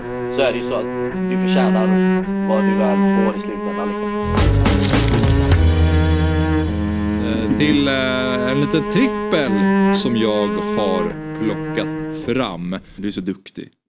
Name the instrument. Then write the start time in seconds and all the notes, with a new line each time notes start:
cello
0.00 B2
1.12 F#3
2.23 G3
3.32 G#3
4.45 C#3
5.56 D#3
6.67 G#2
7.78 G#3
9.45 G3
9.98 G#3
11.11 D#3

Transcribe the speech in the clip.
så är det ju så att du förtjänar vad du väl får i slutändan liksom. Eh, till eh, en liten trippel som jag har plockat fram. Du är så duktig.